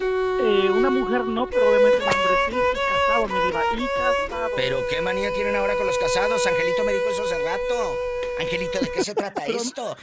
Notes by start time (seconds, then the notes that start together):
0.00 F#4
1.51 B4
2.00 C#5
2.51 B4
2.75 C#5
3.29 B4
3.51 A#4
3.78 C#5
4.30 B4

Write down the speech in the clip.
Eh, una mujer no, pero obviamente un hombre sí. Y casado, mi diva. Y casado. ¿Pero qué manía tienen ahora con los casados? Angelito me dijo eso hace rato. Angelito, ¿de qué se trata esto?